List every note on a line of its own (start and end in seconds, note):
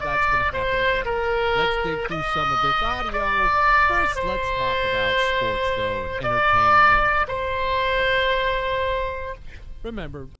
0.00 0.52 D5
0.53 1.04 C5
1.05 2.08 A#4
2.10 3.12 D#5
3.12 4.15 D5
4.15 6.22 C5
6.23 7.26 D5
7.27 9.34 C5